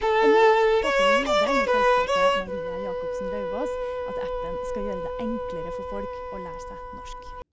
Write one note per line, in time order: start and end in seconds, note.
0.01 0.82 A4
0.82 1.24 C#5
1.26 1.46 D5
1.46 1.66 C#5
1.66 2.07 B4
2.07 2.47 C#5
2.47 7.42 B4